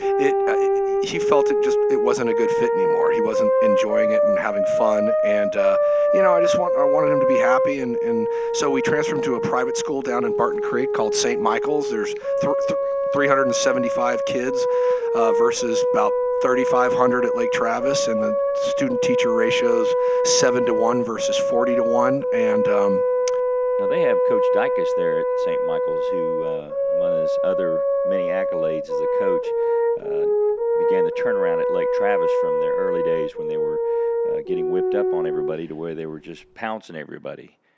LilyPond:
\new Staff \with { instrumentName = "horn" } { \time 4/4 \tempo 4 = 54 g'4 gis'4 ais'4 c''8 d''8 | dis''4 d''4 c''4 ais'4~ | ais'4 gis'2 cis''4~ | cis''4 b'8 ais'8 b'2 |
cis''4 b'2 cis''4 | b'1 | cis''2 b'8 ais'8 gis'8 ais'8 | b'2 ais'4 fis'4 | }